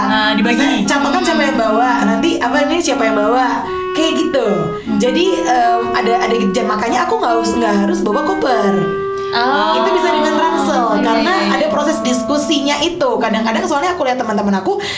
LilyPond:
\new Staff \with { instrumentName = "clarinet" } { \time 4/4 \tempo 4 = 149 c'8 cis'8 dis'4 cis'4 dis'4 | cis'2 c'4 cis'4~ | cis'4 fis'2 gis'4 | cis'8 dis'8 e'4 fis'2~ |
fis'4 b4 e'2 | dis'4 g'2. | fis'2~ fis'8 e'8 d'4 | e'4 a2. | }